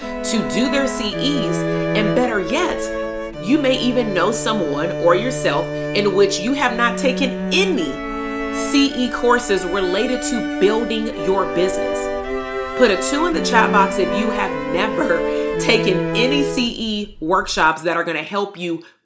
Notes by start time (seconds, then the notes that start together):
0.00 G#3 B3 B4 E5
1.10 E3 E4 G#4 D5
2.19 A3 A4 C#5
3.33 D3 F#4 D5
6.66 F#3
7.76 A3 C#4 E5
8.87 D4 F#5
11.12 B3 G4 D5
12.23 C4 E5
13.32 F#3 A4 D5
13.88 G#3 B3 B4
14.44 A3 C4 C5
15.01 D4 A4
15.53 E3 E4 B4
16.10 G#4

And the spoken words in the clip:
to do their CEs, and better yet, you may even know someone or yourself in which you have not taken any CE courses related to building your business. Put a two in the chat box if you have never taken any CE workshops that are going to help you